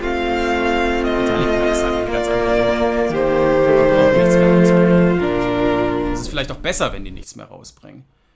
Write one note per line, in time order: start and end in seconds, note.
0.00 2.06 A3
0.00 2.05 C4
0.00 3.10 F4
0.00 1.03 F5
1.03 2.07 D#5
2.05 3.60 A#3
2.05 3.09 A#3
2.11 3.14 D5
3.09 4.12 D#3
3.09 4.14 G4
3.09 5.19 C5
3.65 3.89 A3
3.89 4.13 G3
4.13 5.18 F3
4.13 5.16 A3
4.13 6.23 F4
5.19 6.23 A#2
5.19 6.23 D4
5.19 6.22 A#4